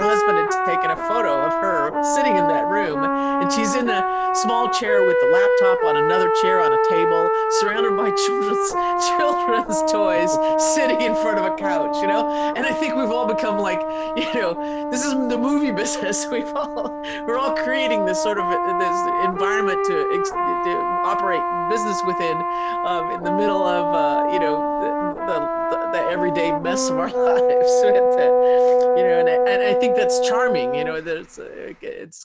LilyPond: \new Staff \with { instrumentName = "trombone" } { \time 4/4 \tempo 4 = 62 gis'8 fis'8 e'4 d'4 cis'4 | fis'4 b'4 a'2 | g'4 f'4 dis'2 | d'4 dis'2 d'4~ |
d'2 dis'4 f'4 | g'4 f'2. | d'2 e'4 d'8 c'8 | b1 | }